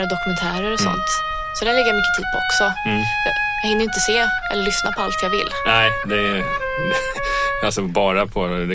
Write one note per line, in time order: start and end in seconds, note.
0.00 0.52 F5
0.52 1.62 D#5
1.65 2.20 F5
2.21 2.75 F#5
2.75 3.85 G#5
3.87 4.41 F#5
4.41 4.96 F5
4.96 5.50 D#5
5.50 6.05 C#5
6.08 6.35 D#5
6.37 6.59 C#5
6.59 7.14 C5
7.15 7.70 C#5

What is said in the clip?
och dokumentärer och sånt. Så det lägger jag mycket tid på också. Jag, jag hinner inte se eller lyssna på allt jag vill. Nej, det är... Alltså bara på... Det